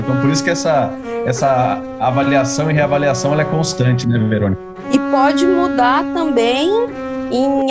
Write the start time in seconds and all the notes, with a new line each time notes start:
0.00 C#4
0.68 C4
1.03 A#3
1.39 C4
2.08 C#4
2.79 F#3
4.82 C#4
6.90 C4